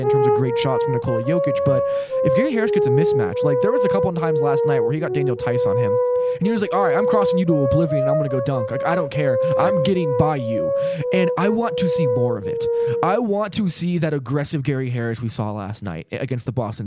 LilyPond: \new Staff \with { instrumentName = "horn" } { \time 4/4 \tempo 4 = 145 gis'4 ais'4. c''8 cis''4~ | cis''4 c''4 gis'2 | b'2 ais'2 | fis'4 b'2~ b'8 ais'8 |
b'2 cis''4 dis''4 | cis''8 c''8 cis''4 c''2 | b'4 cis''4. b'4 ais'8 | b'2 ais'2 | }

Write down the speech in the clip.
in terms of great shots from Nikola Jokic. But if Gary Harris gets a mismatch, like there was a couple of times last night where he got Daniel Theis on him, and he was like, "All right, I'm crossing you to oblivion, and I'm going to go dunk. Like I don't care. I'm getting by you." And I want to see more of it. I want to see that aggressive Gary Harris we saw last night against the Boston